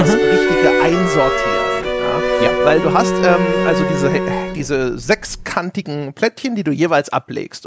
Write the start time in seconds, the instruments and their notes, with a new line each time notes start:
0.00 cello D4, viola F#4, violin A4 F#5
0.46 violin B4
0.91 cello A#3, viola G4, violin C#5 E5
1.39 viola F#4
1.82 cello B3, violin B4 D5
2.73 cello F#3, violin A#4 C#5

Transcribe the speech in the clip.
das richtige Einsortieren. Ja? ja. Weil du hast ähm, also diese, diese sechskantigen Plättchen, die du jeweils ablegst.